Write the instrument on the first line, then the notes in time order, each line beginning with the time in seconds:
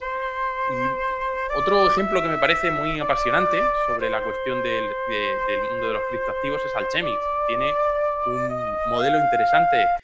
flute
0.00 C5
1.49 D5
1.97 E5
3.00 D5
4.00 C5
7.01 D5
8.49 D#5
8.98 F5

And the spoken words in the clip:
Y otro ejemplo que me parece muy apasionante sobre la cuestión del, mundo de los criptoactivos es Alchemix. Tiene un modelo interesante